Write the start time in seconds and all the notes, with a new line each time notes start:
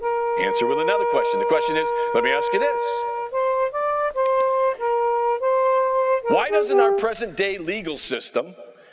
0.00 A#4
3.31 C5
3.71 D5
4.14 C5
4.78 A#4
5.40 C5
6.22 A#4
6.48 G#4
6.66 G4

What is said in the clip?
answer with another question. The question is let me ask you this. Why doesn't our present day legal system